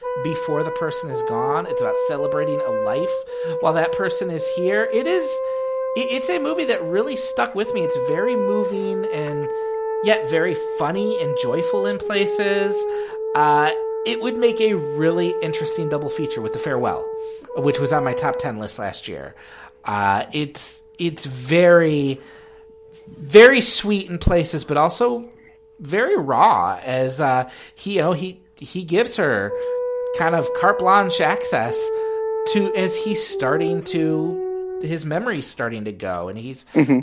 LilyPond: \new Staff \with { instrumentName = "horn" } { \time 4/4 \tempo 4 = 55 b'4 a'8 b'8 c''4 b'4 | c''2. b'4 | a'2 b'4 gis'4 | a'1 |
b'4 a'2.~ | a'1~ | a'2. b'4~ | b'4 a'4. g'8 fis'4 | }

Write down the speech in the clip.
before the person is gone. It's about celebrating a life while that person is here. It is it's a movie that really stuck with me. It's very moving and yet very funny and joyful in places. Uh, it would make a really interesting double feature with The Farewell, which was on my top 10 list last year. Uh, it's it's very very sweet in places, but also very raw. As uh, he you know he he gives her kind of carte blanche access to as he's starting to his memory's starting to go, and he's mm-hmm.